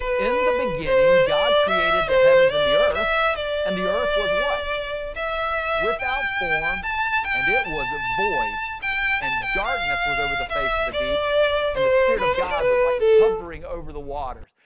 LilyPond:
\new Staff \with { instrumentName = "violin" } { \time 4/4 \tempo 4 = 143 b'2 c''4 d''4 | e''4 c''4 d''4 e''4 | d''1~ | d''16 e''2 g''4.~ g''16~ |
g''16 a''4 g''4 a''4.~ a''16~ | a''4 g''4 a''8 g''8 f''4~ | f''4 e''4 d''2 | c''4 b'8 c''16 d''16 b'4 a'4 | }